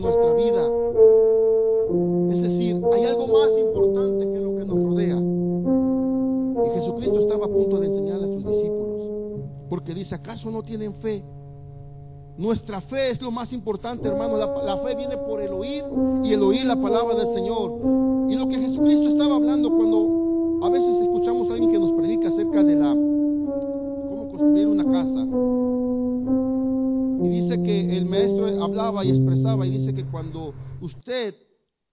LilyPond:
\new Staff \with { instrumentName = "tuba" } { \time 4/4 \tempo 4 = 64 ais4 a4 f4 ais8 a8 | g4 f4 c'4 ais8 gis8 | g4 gis4 cis2~ | cis2. cis'4~ |
cis'4 c'4 ais4 c'4 | d'4 e'4 f'4 e'4 | d'4 cis'4 d'8 c'8 b4 | c'4 f4 g4 c4 | }